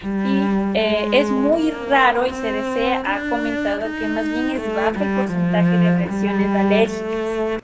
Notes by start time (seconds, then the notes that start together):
0.02 G3
0.79 G#3
1.53 A#3
2.29 C4
3.05 D4
3.81 D#4
4.56 A3
4.95 G3
5.28 F3
6.09 G3
6.86 A3